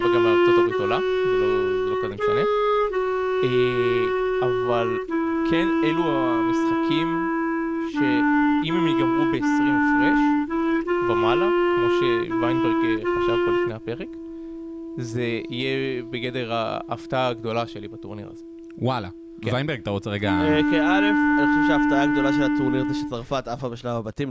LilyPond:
\new Staff \with { instrumentName = "clarinet" } { \time 4/4 \tempo 4 = 83 f'4 fis'2 gis'4 | fis'2. e'4~ | e'2. d'4 | e'4 d'4. e'8 f'4~ |
f'4 e'4 f'4 e'4~ | e'1~ | e'1 | d'1 | }